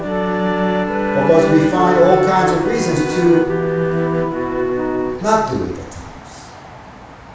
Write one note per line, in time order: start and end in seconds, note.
0.00 0.87 F#3
0.00 2.59 D4
0.00 1.31 A4
0.00 0.86 D5
0.87 1.72 G3
0.87 1.74 B4
1.31 1.74 G4
1.74 2.61 D3
1.74 3.88 F#4
1.74 2.60 A4
2.61 3.47 D#3
2.61 5.19 B3
2.61 3.46 B4
3.47 4.31 E3
3.47 4.31 G4
3.88 4.73 E4
4.31 5.17 B2
4.31 5.17 F#4
4.73 5.16 D#4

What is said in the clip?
Because we find all kinds of reasons to not do it at times.